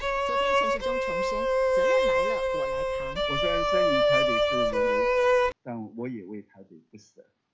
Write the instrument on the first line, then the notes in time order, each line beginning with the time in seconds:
violin
0.00 C#5
0.80 C5
3.15 D5
4.72 B4